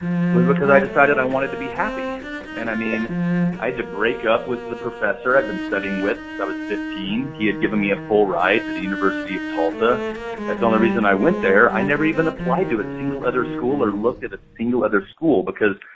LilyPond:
\new Staff \with { instrumentName = "cello" } { \time 4/4 \tempo 4 = 136 f4. g8 a4 ais4 | c'4 d'8 dis'8 f'4 f4 | ais1 | dis'4 d'4 dis'2 |
dis2. dis'4 | d'4 dis'4 a4 ais8 gis8 | g4 gis4. g8 gis8 c'8 | f8 dis8 cis4 dis4 gis,4 | }